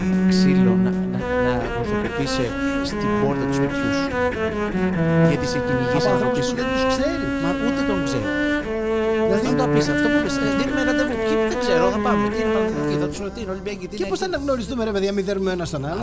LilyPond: \new Staff \with { instrumentName = "cello" } { \time 4/4 \tempo 4 = 146 fis2. b4 | ais8 gis8 ais8 c'8 cis'4 gis4 | cis4 cis'4 b8 a8 gis8 fis8 | e4 b2. |
c'4 cis'2. | d'4 a2 d4 | d'4 cis'4 d'4 a4 | b4 gis4 a4 d4 | }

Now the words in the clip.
ξύλο, να, να, να γροθοκοπήσει στην πόρτα του σπιτιού σου. Γιατί σε κυνηγήσαν Από από ανθρώπους πίσω. που δεν τους ξέρεις. Μα ούτε τον ξέρω. Δηλαδή, Αυτό είναι το απίστευτο. Αυτό που πες, ε, δίνουμε ραντεβού. Ποιοι δεν ξέρω, θα πάμε. Τι είναι Παναθηναϊκή, θα τους ρωτήσω, τι είναι Ολυμπιακή, τι και είναι. πώς θα αναγνωριστούμε, ρε παιδιά, μη δέρουμε ένα στον άλλο.